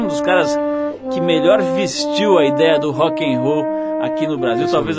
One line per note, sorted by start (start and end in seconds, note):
0.00 0.97 D4
0.98 1.93 C4
1.93 2.88 D4
2.88 4.33 D#4
4.34 4.82 F4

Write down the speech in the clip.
um dos caras que melhor vestiu a ideia do rock and roll aqui no Brasil, Isso talvez